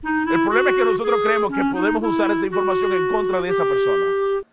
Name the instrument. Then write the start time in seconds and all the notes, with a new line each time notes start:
clarinet
0.03 D#4
0.25 E4
0.49 F#4
1.00 G#4
1.49 C#4
1.73 D#4
1.99 E4
2.48 F#4
3.45 G4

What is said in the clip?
El problema es que nosotros creemos que podemos usar esa información en contra de esa persona.